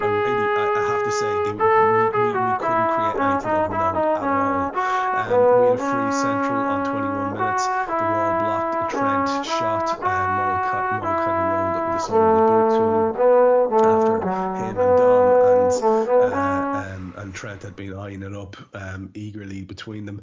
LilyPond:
\new Staff \with { instrumentName = "trombone" } { \time 4/4 \tempo 4 = 114 gis'2. a'4 | gis'8 fis'8 e'4 cis'8 dis'8 e'8 dis'8 | cis'4 fis'4 b4 cis'4~ | cis'2 fis'4 e'4~ |
e'4 cis'4 e'4 fis'4~ | fis'4 e'2 a4~ | a4 b4 a4 fis4 | b2 a8 b8 cis'4 | }